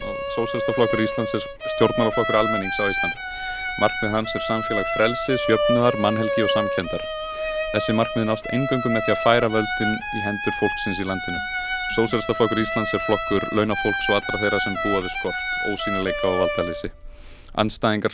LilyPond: \new Staff \with { instrumentName = "violin" } { \time 4/4 \tempo 4 = 114 cis''2. dis''4 | e''4 g''4 fis''2 | e''2 d''4 cis''4~ | cis''4 dis''2. |
e''2 fis''4 gis''4~ | gis''4 fis''2 e''4~ | e''2 g''4 fis''4 | e''8 fis''16 g''16 fis''4 e''8 d''4. | }